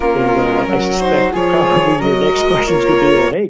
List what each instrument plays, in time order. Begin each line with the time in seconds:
0.00 bassoon A#3, viola C#4, flute F4, violin A#4
0.36 bassoon G#3
0.66 bassoon F#3, flute F#4
0.98 viola D#4, violin C5
1.30 bassoon F3, viola F4, flute G#4, violin C#5
1.98 bassoon F#3, viola F#4, flute A#4, violin D#5
2.34 bassoon G#3
2.66 bassoon A#3, viola F4, violin C#5